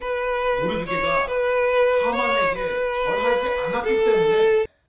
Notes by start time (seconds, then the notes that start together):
0.00 B4
0.86 C#5
1.27 B4
2.12 C#5
2.55 B4
3.84 A4